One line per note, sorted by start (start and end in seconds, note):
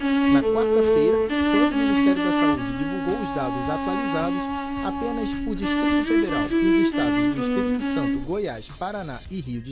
0.00 0.41 C#4
0.41 1.28 A3
1.29 1.71 D4
1.71 2.15 C#4
2.16 2.57 D4
2.57 5.61 C#4
5.62 6.05 D4
6.05 6.27 E4
6.27 6.49 D4
6.50 6.92 E4
6.92 7.35 D4
7.37 7.80 B3
7.80 8.23 C#4